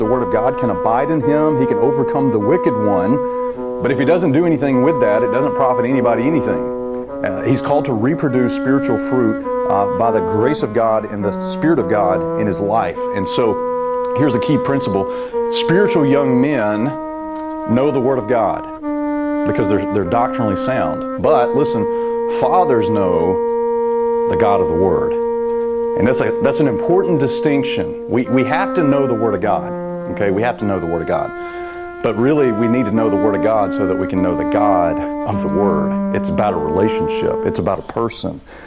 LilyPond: \new Staff \with { instrumentName = "bassoon" } { \time 4/4 \tempo 4 = 51 b4 ais4 b4 b,4 | b4 b,4 cis4 cis'4 | b8 a8 gis8 fis8 e4 b4~ | b4 ais4 dis'2 |
d'4 c'4 ais2~ | ais1 | c'4 f4 f'4. e'8 | d'8 cis'8 d'4 g4 a4 | }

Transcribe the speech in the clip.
The word of God can abide in him. He can overcome the wicked one. But if he doesn't do anything with that, it doesn't profit anybody anything. Uh, he's called to reproduce spiritual fruit uh, by the grace of God and the Spirit of God in his life. And so here's a key principle spiritual young men know the Word of God because they're, they're doctrinally sound. But listen, fathers know the God of the Word. And that's, a, that's an important distinction. We, we have to know the Word of God. Okay, we have to know the Word of God. But really, we need to know the Word of God so that we can know the God of the Word. It's about a relationship, it's about a person.